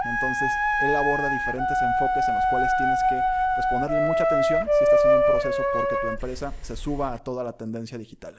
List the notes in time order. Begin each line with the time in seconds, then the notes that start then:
0.00 G#5
1.57 F#5
3.87 E5
4.66 D5
5.42 C#5